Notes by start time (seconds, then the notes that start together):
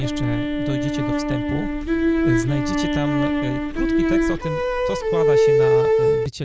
0.00 D4
1.87 E4
2.47 D4
3.75 E4
4.40 B4
5.01 A4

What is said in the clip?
jeszcze dojdziecie do wstępu, znajdziecie tam krótki tekst o tym, co składa się na bycie